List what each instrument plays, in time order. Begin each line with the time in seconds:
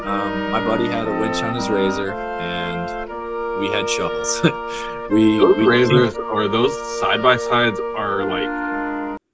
0.00 bassoon G3, clarinet D#4, oboe A#4, flute D#5
0.54 clarinet D4
1.02 bassoon F3, clarinet C4, oboe A4
1.56 bassoon G3, oboe A#4
2.04 bassoon A3, clarinet F4, oboe C5, flute F5
3.07 bassoon A#3, oboe A#4, flute D5
5.08 bassoon A3, oboe C5, flute C5
6.12 bassoon A#3, oboe A#4, flute D5
8.16 clarinet D4, oboe F4, flute A#4
8.70 bassoon G#3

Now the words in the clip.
Um, my buddy had a winch on his razor, and we had shovels. we Those we razors or those side by sides are like